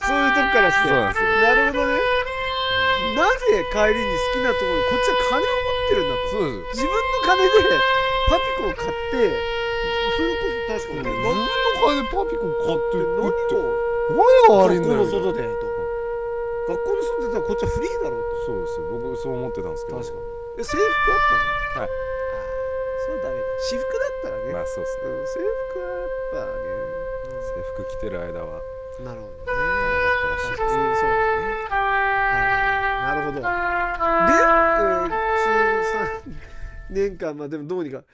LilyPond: \new Staff \with { instrumentName = "oboe" } { \time 4/4 \tempo 4 = 53 g'4 a'8 b'8 c''4 b'4~ | b'2 c''4.~ c''16 ais'16~ | ais'4.~ ais'16 c''4 ais'4~ ais'16~ | ais'1~ |
ais'2~ ais'16 d''4 c''8.~ | c''1~ | c''2 b'4 a'4 | g'4. f'8 e'4 a'4 | }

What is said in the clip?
そういうとこからして。そうなんですよ、なるほどね、うん。なぜ帰りに好きなところにこっちは金を持ってるんだと。そうです。自分の金でパピコを買ってそれこそ確かにね自分の金でパピコ買ってで何が何が悪いんだよ。みたいな外でと、はい学校の外でたらこっちはフリーだろうと。そうですよ。僕そう思ってたんですけど。確かに。え制服あったの？はい。ああそれはダメだ。私服だったらね、まあそうですね、うん、制服はやっぱね、うん。制服着てる間はなるほどね。ダメだったらしい確かです、ね。に。そうだね、はい、はいはいはい。なるほど。で、えー中3 年間まあでもどうにか。